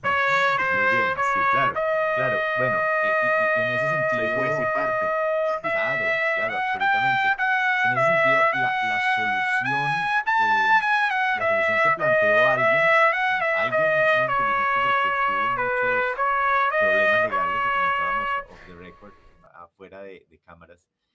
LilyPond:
\new Staff \with { instrumentName = "trumpet" } { \time 4/4 \tempo 4 = 104 cis''4 c''4 cis''4 dis''4~ | dis''1~ | dis''4.~ dis''16 e''4. fis''8 g''16~ | g''8. fis''4 e''4 fis''4~ fis''16~ |
fis''8. gis''4 a''4 gis''8 fis''8 e''16~ | e''8. dis''4 e''4 fis''8 e''8 dis''16~ | dis''8. cis''2~ cis''16 b'4 | cis''4 dis''4 cis''2 | }